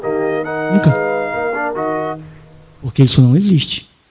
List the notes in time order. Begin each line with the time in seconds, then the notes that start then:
0.00 D#3 A#3 G4 D#5
0.44 D#4 A#4 F#5
0.87 G#3 B4 F5
1.33 A#3 A#4
1.54 D4
1.74 D#3 F#4 D#5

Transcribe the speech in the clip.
Nunca. Porque isso não existe.